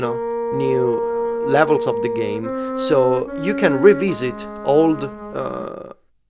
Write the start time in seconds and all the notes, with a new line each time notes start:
0.00 A#3
2.41 C4
3.25 C#4
4.05 G#3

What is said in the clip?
know, new uh, levels of the game. So you can revisit old uh,